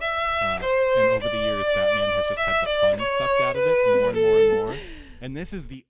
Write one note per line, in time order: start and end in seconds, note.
0.00 0.59 E5
0.61 1.20 C5
1.21 2.36 D5
2.36 2.65 E5
2.65 2.95 D5
2.98 3.54 C#5
3.54 4.13 B4
4.14 4.72 A4